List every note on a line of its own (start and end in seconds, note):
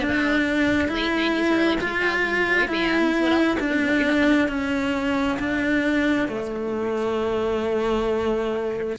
0.00 0.88 D4
0.88 1.77 E4
1.80 2.67 F4
2.67 3.57 E4
3.59 4.48 D4
4.48 5.37 C#4
5.39 6.28 D4
6.28 8.96 A3